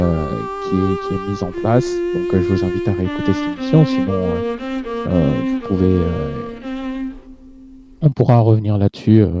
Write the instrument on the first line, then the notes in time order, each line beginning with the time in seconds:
viola
0.00 G4
1.53 F4
3.04 D4
3.57 C4
4.07 A#3
4.58 C4
4.84 A#3
5.09 C4
5.61 A#3
6.61 C4